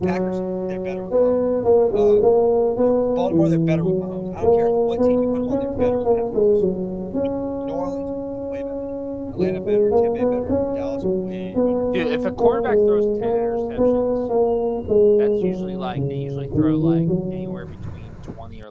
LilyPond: \new Staff \with { instrumentName = "tuba" } { \time 4/4 \tempo 4 = 109 fis2 b4 ais8 gis8 | ais4 b4 e4 fis4 | ais4 b4 cis'8 b8 ais8 gis8 | fis4 cis'2.~ |
cis'4 fis8 gis8 ais8 b8 cis'4 | fis4 b4. ais8 gis4 | ais4 b4 ais4 gis4 | fis4 cis4 dis8 e8 fis4 | }